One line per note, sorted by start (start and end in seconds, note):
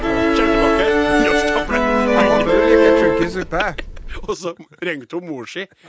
0.00 0.84 C#4
0.00 0.82 E4
0.00 1.64 A4
0.00 0.85 E5
0.82 1.64 D4
0.82 1.66 D4
0.82 1.68 F#5
1.66 2.49 G#3
1.66 2.47 B3
1.66 2.46 B4
1.66 2.06 E5
2.06 2.47 D5
2.46 3.31 A3
2.46 3.29 E4
2.46 3.28 A4
2.46 3.29 C5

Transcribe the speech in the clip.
Ja. Kommer tilbake, begynner å stable. Jeg håper du liker chunky suppe. Og så ringte hun mor si.